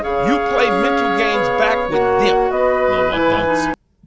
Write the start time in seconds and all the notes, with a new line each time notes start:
0.00 C#3 G#4 C#5 F5
0.65 C#4
1.31 B3
1.89 A#3 F#4 F#5
2.50 B3 B4 D#5
3.11 E3 E4 G#5
3.44 D#4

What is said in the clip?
You play mental games back with them. Know what, Facts.